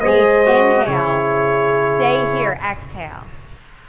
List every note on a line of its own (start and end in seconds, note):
0.00 0.86 G#3
0.00 0.45 G#4
0.00 0.85 C5
0.00 0.85 D#5
0.45 0.88 F#4
0.85 2.55 C#3
0.85 2.57 E4
0.85 2.56 G#4
0.85 2.54 C#5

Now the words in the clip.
Reach. Inhale. Stay here. Exhale.